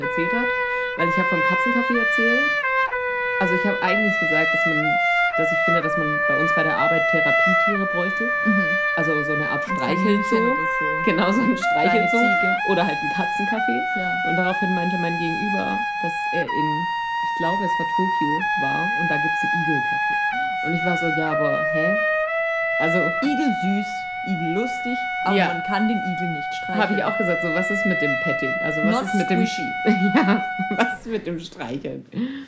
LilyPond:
\new Staff \with { instrumentName = "trumpet" } { \time 4/4 \tempo 4 = 62 b'4 c''4 d''8. c''16 b'4 | e''4 f''8 e''8 d''4 e''4 | d''2 c''2 | f''4 gis''4 fis''4 gis''4~ |
gis''4 ais''2 gis''4~ | gis''4 fis''4 dis''4 e''4 | fis''1 | e''2 fis''2 | }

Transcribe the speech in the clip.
erzählt hat, weil ich habe vom Katzencafé erzählt. Also ich habe eigentlich gesagt, dass man, dass ich finde, dass man bei uns bei der Arbeit Therapietiere bräuchte. Also so eine Art ein Streichelzoo. oder so. Genau, so ein Streichelzoo. Oder halt ein Katzencafé. Ja. Und daraufhin meinte mein Gegenüber, dass er in, ich glaube, es war Tokio war und da gibt es ein Igelcafé. Und ich war so, ja, aber hä? Also Igel süß, Igel lustig, aber Ja. man kann den Igel nicht streicheln. habe ich auch gesagt, so was ist mit dem Petting? Also was Not ist mit squishy. dem Ja, was ist mit dem Streicheln?